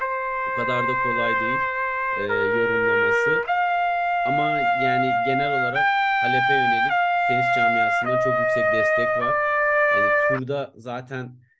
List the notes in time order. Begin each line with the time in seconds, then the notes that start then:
0.00 C5
2.29 A#4
3.46 F5
5.74 G5
6.89 F5
8.05 D#5
9.20 D5